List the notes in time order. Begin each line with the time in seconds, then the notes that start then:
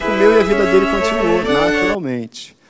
0.00 E4 G#4 B4 E5
0.50 C#4 C#5
0.99 A3 A4
1.44 D4 D5 F#5
1.73 C#5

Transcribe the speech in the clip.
comeu e a vida dele continuou naturalmente,